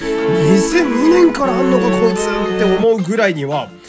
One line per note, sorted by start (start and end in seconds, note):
0.00 0.70 A3
0.00 0.71 C#4
0.00 1.42 E4
0.00 0.70 A4
0.70 1.41 G#3
0.70 1.43 B3
0.70 1.41 B4
1.43 2.14 F#3
1.43 1.79 F#4
1.43 2.84 A4
1.43 2.15 C#5
1.79 1.97 E4
1.99 2.84 F#4
2.14 2.49 G#3
2.14 2.84 D#5
2.49 2.84 F#3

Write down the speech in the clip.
2002年からあんのかこいつって思うぐらいには、